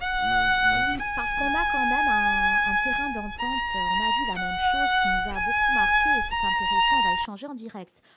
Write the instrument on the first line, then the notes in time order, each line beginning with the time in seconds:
violin
0.00 F#5
0.99 G#5
3.38 A#5
4.35 F#5
5.35 G#5
6.30 A#5